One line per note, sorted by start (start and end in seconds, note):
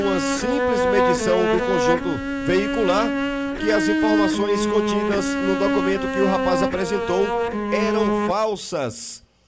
0.00 0.39 C#4
0.40 1.18 B3
1.18 1.58 A3
1.58 1.97 B3
1.98 3.56 C#4
3.58 4.33 D#4
4.33 5.12 G#3
5.15 5.93 C#4
5.93 6.72 C4
6.73 7.51 A#3
7.51 8.30 G#3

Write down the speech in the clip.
uma simples medição do conjunto veicular que as informações contidas no documento que o rapaz apresentou eram falsas.